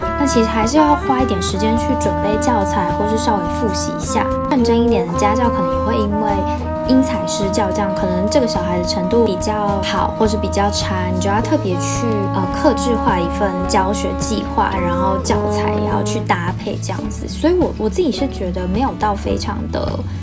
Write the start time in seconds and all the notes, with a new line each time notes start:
0.00 E4
0.77 F4
1.01 G4
1.52 D4
4.05 C4
4.55 A#3
5.11 C4
6.09 D4
6.62 D#4
11.68 C#4
14.73 C4
15.26 G#3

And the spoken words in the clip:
那其实还是要花一点时间去准备教材，或是稍微复习一下。认真一点的家教可能也会因为因材施教，这样可能这个小孩的程度比较好，或是比较差，你就要特别去呃克制化一份教学计划，然后教材也要去搭配这样子。所以我我自己是觉得没有到非常的。